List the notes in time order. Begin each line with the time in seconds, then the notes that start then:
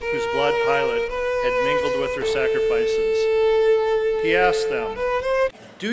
0.01 A#4
1.09 B4
2.20 A4
4.95 B4
5.22 C5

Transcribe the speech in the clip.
whose blood Pilate had mingled with their sacrifices. He asked them, Do